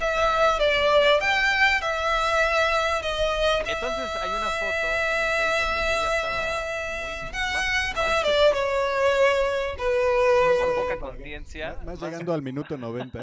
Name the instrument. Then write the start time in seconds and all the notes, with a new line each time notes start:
violin
0.00 E5
0.59 D5
1.20 G5
1.81 E5
3.02 D#5
3.65 E5
7.32 F#5
7.95 E5
8.23 D5
8.53 C#5
9.78 B4